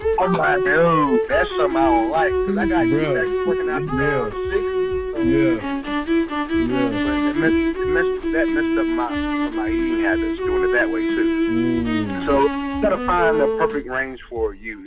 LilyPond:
\new Staff \with { instrumentName = "viola" } { \time 4/4 \tempo 4 = 139 a'8 g'8 fis'4 b'8 a'8 gis'8 fis'8 | e'4 fis'4 e'4 fis'4~ | fis'4 gis'4 fis'2 | e'4 cis'8 d'8 e'8 d'8 e'8 cis'8 |
d'4 e'4 fis'4 e'4~ | e'4 d'4 e'2 | fis'4 e'2~ e'8 dis'8 | cis'2 b8 a4. | }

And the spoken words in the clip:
I'm like, dude, that's something I don't like. Cause I got Bruh, back working out yeah. six. So, yeah. And, yeah. But that messed, messed that messed up my uh, my eating habits doing it that way too. Mm. So you gotta find the perfect range for you.